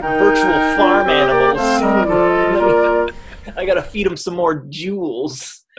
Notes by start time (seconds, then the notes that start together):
0.00 D#3 D#4 A#4 G5
0.50 D#4
0.76 D4 F4
1.04 C4 G4 D#5
1.29 A#3 D5
1.54 A3 C4 C5 F5
1.80 G3 A#4 D#5
2.04 F3 F4 A4 D5
2.29 D#5
2.57 A#3 A#4 D5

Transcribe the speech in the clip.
virtual farm animals. Ooh, let me. I gotta feed them some more jewels.